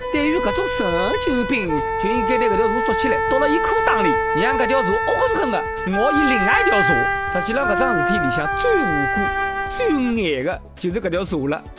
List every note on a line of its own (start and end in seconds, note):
0.00 1.67 B4
1.67 5.90 A4
5.91 7.60 G4
7.60 8.42 F4
8.42 10.11 G4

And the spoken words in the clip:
对于搿种神经病，就应该拿搿条蛇捉起来，倒了伊裤裆里，让搿条蛇恶狠狠的咬伊另外一条蛇。实际上，搿桩事体里向最无辜。最爱的就是这条蛇了，